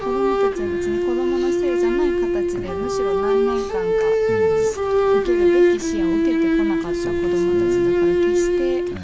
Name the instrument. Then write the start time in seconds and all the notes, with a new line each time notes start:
viola
0.00 G4
0.54 F4
2.66 G4
3.69 A4
4.75 G4
5.24 F4
5.81 E4
6.85 F4